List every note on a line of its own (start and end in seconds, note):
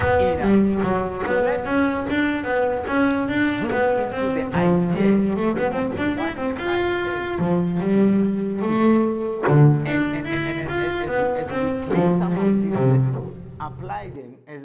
0.00 0.40 B3
0.40 0.81 G3
0.82 1.23 F#3
1.26 1.65 B3
1.65 2.06 C#4
2.09 2.43 D4
2.43 2.84 B3
2.87 3.28 C#4
3.28 3.69 D4
3.71 4.11 B3
4.11 4.52 C4
4.53 4.94 F3
4.95 5.36 G3
5.36 5.57 A3
5.57 5.71 B3
5.71 5.92 C4
5.97 6.17 D4
6.17 6.36 E4
6.36 6.57 C4
6.58 7.39 F4
7.39 7.80 F3
7.80 8.62 G3
8.62 9.44 A3
9.47 9.86 D3
9.86 10.24 D4
10.24 10.66 E4
10.68 11.07 F4
11.07 11.48 B3
11.49 11.90 C4
11.94 12.35 F3
12.35 12.75 G3
12.75 13.16 C3